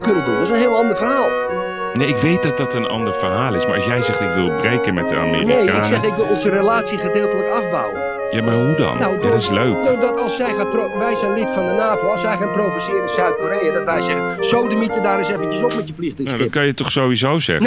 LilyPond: <<
  \new Staff \with { instrumentName = "trumpet" } { \time 4/4 \tempo 4 = 121 fis''4 f''4 dis''4 cis''4 | dis''2 cis''4 dis''4 | f''4 fis''4 dis''4 f''8 fis''8 | gis''2 dis''2 |
f''8 dis''2~ dis''8 f''4~ | f''8 g''8 gis''2 g''4 | f''4 dis''4 d''4 dis''4 | f''4 d''8 dis''8 f''4 dis''4 | }
  \new Staff \with { instrumentName = "horn" } { \time 4/4 ais'8 b'8 cis''4. b'4 ais'8 | b'2 cis''4 b'4~ | b'4 ais'4 gis'2 | cis''2 c''2 |
cis''2 c''8 ais'8 gis'4 | ais'4 gis'8 ais'8 c''2~ | c''4 ais'8 a'8 ais'2 | a'4 ais'2. | }
  \new Staff \with { instrumentName = "trombone" } { \time 4/4 cis'4. fis'2~ fis'8~ | fis'1 | gis'4 cis'4 dis'4 cis'8 dis'8 | f'8 fis'8 gis'2.~ |
gis'4 ais'4 gis'8 fis'8 f'8 dis'8 | cis'4 c'4 f'4 dis'4 | f'2. g'4 | c'4 ais8 c'8 d'4 g'4 | }
  \new Staff \with { instrumentName = "tuba" } { \time 4/4 fis8 gis8 ais4 b4 fis4 | b2 ais4 b4 | ais8 gis8 ais4 c'4 cis'4 | cis8 dis8 f8 fis8 gis2 |
cis'4 fis4 gis4 cis'8 c'8 | ais4 gis8 g8 gis8 ais8 c'8 ais8 | a8 f4. ais8 a8 g4 | f4 g4 ais4 dis4 | }
>>